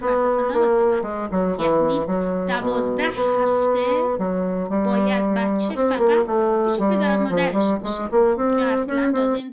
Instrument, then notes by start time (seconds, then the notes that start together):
bassoon
0.01 B3
0.53 A#3
1.02 G#3
1.31 F#3
1.57 E3
2.07 F#3
2.59 B2
3.15 B3
4.18 F#3
4.69 G3
5.75 C4
5.98 A#3
6.26 A3
6.78 G3
7.29 F3
7.52 G3
7.83 G#3
8.11 A#3
8.36 C4
8.86 C#4
9.12 C4